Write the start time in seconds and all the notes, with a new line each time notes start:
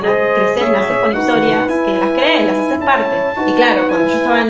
0.00 G#3 G#4 C5 D#5
0.56 C#4 C#5 E5
1.12 D#4 F#4 B4 F#5
1.68 E4 G#5
2.22 D#4
2.80 C#4 C#5 A5
3.35 D#4 F#4 B4
3.76 F#5
3.89 E4 G#5